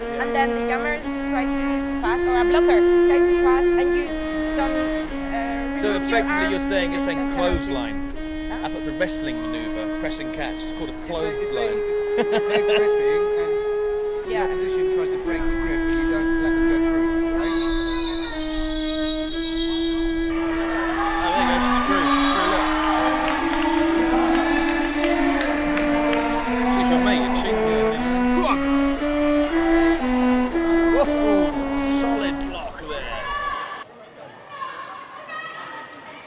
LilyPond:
\new Staff \with { instrumentName = "viola" } { \time 4/4 \tempo 4 = 59 ais4 cis'4 f'2 | dis'4 cis'2. | dis'2. gis'4~ | gis'2 fis'4 e'4~ |
e'2 dis'4 e'4~ | e'4 b8 cis'8 dis'4 e'4~ | e'8 d'16 cis'16 d'4 b4 a8 b8 | cis'8 d'8 e'8 b8 e'8 d'8 cis'4 | }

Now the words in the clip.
and then the jammer try to, to pass or a blocker try to pass and you don't uh, remove so your effectively, you're saying you're it's saying a penalty. Clothesline. That's what's a wrestling maneuver, press and catch. It's called a If, they, if, they, clothesline. if if they're gripping and the opposition tries to break the grip and you don't let them go through, right? Oh, there you go. She's through. She's through. Look. She's your mate, isn't she? Yeah. Go on, Whoa. Solid block there.